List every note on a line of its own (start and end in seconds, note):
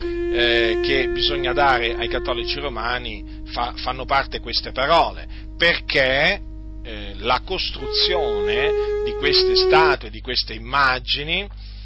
0.01 2.90 F4
2.90 7.78 D#4
7.78 9.22 G#4
9.22 9.94 F#4